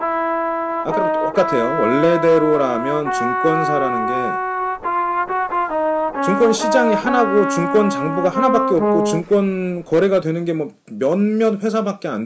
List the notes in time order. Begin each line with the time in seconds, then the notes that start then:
0.00 E4
0.90 D#4
1.35 E4
3.05 F#4
4.84 F4
5.28 F#4
5.50 F4
5.69 D#4
6.14 C#4
6.60 D#4
7.06 C#4
8.32 C4
8.78 G#3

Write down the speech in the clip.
아까랑 똑같아요. 원래대로라면 증권사라는 게 증권 시장이 하나고 증권 장부가 하나밖에 없고 증권 거래가 되는 게 뭐 몇몇 회사밖에 안